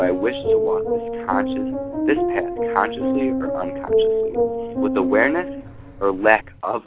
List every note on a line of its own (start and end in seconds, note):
0.00 0.43 C#4
0.44 0.85 A3
0.85 1.28 A#3
1.30 1.71 C4
1.71 1.93 C#4
1.93 2.14 D#4
2.16 2.56 F4
2.56 2.99 A#3
3.00 3.43 C4
3.44 3.87 C#4
3.88 4.31 A3
4.34 4.75 A#3
4.75 5.18 C4
5.18 5.61 C#4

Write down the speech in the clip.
I wish to walk this conscious this path consciously or unconsciously? with awareness or lack of